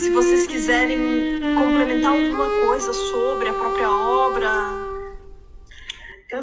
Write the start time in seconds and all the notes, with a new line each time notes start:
0.00 F4
0.48 D#4
1.41 D4
1.87 D#4
2.32 G#4
2.79 G4